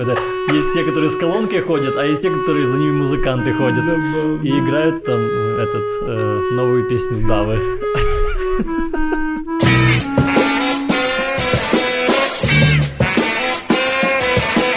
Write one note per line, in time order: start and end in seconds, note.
0.00 1.67 F#4
1.69 2.21 G#4
2.21 3.32 F#4
3.33 4.44 D#4
4.46 5.01 E4
5.01 6.12 G#4
6.12 7.19 F#4
7.19 7.47 E4
7.51 7.77 F#4
7.77 8.32 G#4
8.34 8.62 F#4
8.63 8.89 E4
8.89 9.43 D#4
9.43 9.98 E4
9.98 11.09 C#4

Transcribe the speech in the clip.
Это есть те, которые с колонкой ходят, а есть те, которые за ними музыканты ходят. Забавно. И играют там этот э, новую песню Давы.